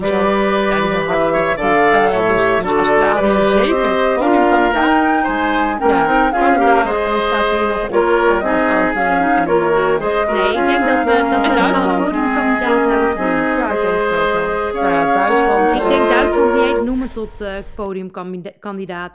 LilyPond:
<<
  \new Staff \with { instrumentName = "flute" } { \time 4/4 \tempo 4 = 114 d''2 e''4 f''4 | e''4 d''2 dis''4 | f''4 g''4 gis''4 g''4 | f''4 dis''2 cis''4 |
dis''4 f''4 cis''4 dis''4 | f''2 dis''2~ | dis''1 | f''4 fis''4 dis''4 cis''4 | }
  \new Staff \with { instrumentName = "oboe" } { \time 4/4 b'2~ b'8 cis''8 d''4 | cis''4 a'4 b'4 c''4 | ais'2 c''4 ais'4 | gis'8 ais'8 c''2 ais'4 |
gis'2 ais'4 c''8 ais'8 | gis'4 ais'2 gis'4~ | gis'8 g'8 gis'4 c''2 | cis''2 c''4 ais'4 | }
  \new Staff \with { instrumentName = "clarinet" } { \time 4/4 g'2. a'4~ | a'8 g'8 fis'4 g'2 | f'4 dis'2 cis'8 dis'8 | f'8 g'8 gis'2 f'4 |
dis'4 cis'8 dis'8 f'8 fis'8 gis'8 fis'8 | f'8 dis'8 cis'2 c'4 | cis'4 dis'4 gis'2~ | gis'4 cis'8 dis'8 f'2 | }
  \new Staff \with { instrumentName = "bassoon" } { \time 4/4 g2 e4 d4 | a,4 d4 g4 c'4 | d'4 dis'4 gis4 ais8 c'8 | cis'4 gis2 ais4 |
c'4 cis'4 ais4 gis4 | cis'8 c'8 ais8 gis8 fis4 gis4 | ais4 c'4 gis2 | cis'4 ais4 a4 ais4 | }
>>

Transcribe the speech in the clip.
en zo. Ja, die zijn hartstikke goed. Dus, dus Australië zeker podiumkandidaat. Nou ja, Canada eh, staat hier nog op eh, als aanvulling. En eh, Nee, ik denk dat we, dat we de podiumkandidaten hebben genoemd. ja, ik denk het ook wel. Nou ja, Duitsland... Ik denk Duitsland niet eens noemen tot podiumkandidaat